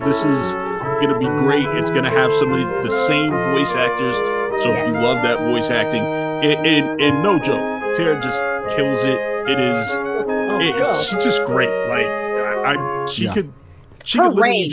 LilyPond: <<
  \new Staff \with { instrumentName = "trumpet" } { \time 4/4 \tempo 4 = 146 a'2. b'4~ | b'4 c''2 f''4 | dis''4 d''2 dis''4 | f''4 g''2.~ |
g''4 gis''2~ gis''8 fis''8 | f''4 dis''2 f''4~ | f''8 fis''8 gis''4 fis''4 f''4 | dis''2. cis''4 | }
  \new Staff \with { instrumentName = "horn" } { \time 4/4 e'4 fis'8 gis'8 a'2 | gis'4 a'4. ais'8 c''4 | a'4 ais'2.~ | ais'1~ |
ais'2 gis'4 c''4 | cis''4 c''2 cis''4 | gis'2 ais'8 c''8 cis''4~ | cis''2 c''4 gis'4 | }
  \new Staff \with { instrumentName = "trombone" } { \time 4/4 cis'2 e'4 fis'4 | e'2 f'4 c'4 | f'2. dis'4~ | dis'8 d'8 dis'2.~ |
dis'4 f'4 dis'4 gis'4~ | gis'1 | cis'4 dis'8 f'8 fis'4 gis'4 | ais'4 gis'4. fis'8 f'4 | }
  \new Staff \with { instrumentName = "tuba" } { \time 4/4 a8 gis8 fis4 cis4 d4 | e4 a4 f8 g8 a4 | f4 ais4 gis4 g8 dis8 | ais4 dis2. |
dis'4 d'4 c'4 gis4 | cis'4 gis2 cis4 | cis'4 c'4 ais4 gis4 | fis4 gis2 cis4 | }
>>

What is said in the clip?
This is gonna be great. It's gonna have some of the same voice actors. So if you love that voice acting, and, and, and no joke, Tara just kills it. It is. oh it, god she's just great. Like I, I she Yeah. could. She Her could literally range.